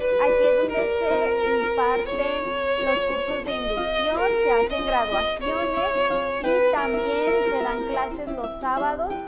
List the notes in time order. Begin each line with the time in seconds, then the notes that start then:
0.00 B4
0.68 A#4
2.05 C#5
3.47 D#5
4.17 A#4
4.70 D#5
5.40 C#5
6.43 B4
6.76 A#4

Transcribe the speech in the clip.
Aquí es donde se imparten los cursos de inducción, se hacen graduaciones y también se dan clases los sábados